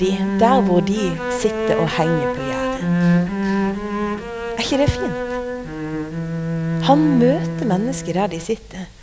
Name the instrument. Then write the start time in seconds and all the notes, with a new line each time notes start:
cello
0.00 G3
0.95 C4
1.17 B3
1.40 A3
1.90 B3
2.37 C4
2.80 F3
3.27 G3
3.74 G#3
4.18 A#3
4.71 B3
5.65 D#3
6.11 E3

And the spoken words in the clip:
de der hvor de sitter og henger på gjerdet. Er ikke det fint? Han møter mennesker der de sitter